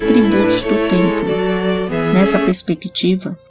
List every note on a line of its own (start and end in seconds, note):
0.00 0.62 A2
0.00 0.30 C#4
0.00 0.62 E4
0.00 0.30 A4
0.30 0.61 D4
0.30 0.60 B4
0.60 0.93 A3
0.60 1.25 E4
0.60 1.89 A4
0.60 1.23 C#5
0.93 1.24 G#3
1.25 1.89 F#3
1.25 1.87 F#4
1.25 1.90 D5
1.87 2.20 E3
1.87 2.18 B3
1.87 2.52 G#4
1.87 2.52 E5
2.18 2.52 A3
2.18 2.50 C#4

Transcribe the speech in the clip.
tributos do templo. Nessa perspectiva,